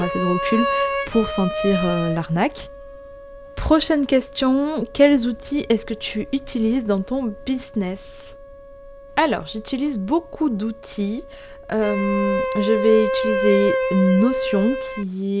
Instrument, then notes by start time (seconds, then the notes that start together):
violin
0.00 C#5
1.12 D#5
2.16 C#5
11.81 C5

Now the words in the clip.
assez de recul pour sentir l'arnaque. Prochaine question, quels outils est-ce que tu utilises dans ton business? Alors, j'utilise beaucoup d'outils. Euh, je vais utiliser Notion, qui